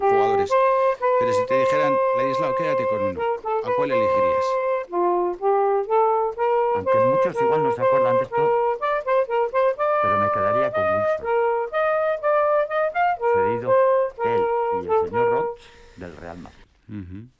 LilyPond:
\new Staff \with { instrumentName = "saxophone" } { \time 4/4 \tempo 4 = 123 g'4 c''4 b'4 c''4~ | c''2~ c''8 ais'8 a'8 b'8 | c''2 f'4 g'4 | a'4 ais'4 c''4 ais'4 |
c''4 ais'4 d''8 c''8 ais'8 c''8 | d''2 dis''4 ais'4 | dis''4 d''4 dis''8 f''8 ais'4 | c''4 ais'4. a'8 ais'4 | }